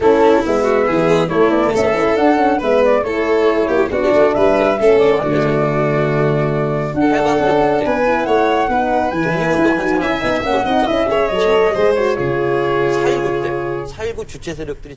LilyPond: <<
  \new Staff \with { instrumentName = "flute" } { \time 4/4 \tempo 4 = 138 a'4 e''2 cis''8 d''8 | e''4 fis''4 e''8 d''8 cis''4~ | cis''4 d''4 e''4. d''8~ | d''1 |
fis''2 gis''4 fis''4~ | fis''4 gis''2. | fis''4 e''4 dis''4. cis''8~ | cis''1 | }
  \new Staff \with { instrumentName = "violin" } { \time 4/4 e'4. fis'8 gis'4 e'4 | a'2 b'4 a'4~ | a'8 g'8 fis'4 b'4 a'4 | fis'1 |
a'2 b'4 cis''4 | b'2. e''4~ | e''8 dis''4 cis''4. c''4 | gis'1 | }
  \new Staff \with { instrumentName = "horn" } { \time 4/4 cis'4 b2 a4~ | a8 e'8 d'8 cis'8 b4 e'4~ | e'4 d'2 cis'4 | a1 |
d'2~ d'8 e'4. | dis'4 e'4. fis'8 e'8 dis'8 | cis'8 dis'8 e'8 gis'8 a'4 gis'8 fis'8 | f'1 | }
  \new Staff \with { instrumentName = "tuba" } { \time 4/4 a4 gis4 e4 a8 b8 | cis'4 d'4 gis4 a4~ | a8 ais8 b8 a8 g4 a4 | d1 |
d'4 cis'4 b4 a4 | b4 e4 e'8 dis'8 cis'8 b8 | ais8 c'8 cis'4 fis4 gis4 | cis1 | }
>>